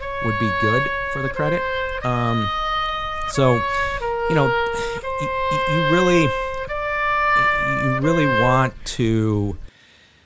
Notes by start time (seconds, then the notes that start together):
0.00 C#5
1.35 C5
2.01 D#5
3.33 C#5
4.00 A#4
5.03 C5
6.68 D5
8.02 C5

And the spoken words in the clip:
would be good for the credit. Um, so, you know, y- y- you really, you really want to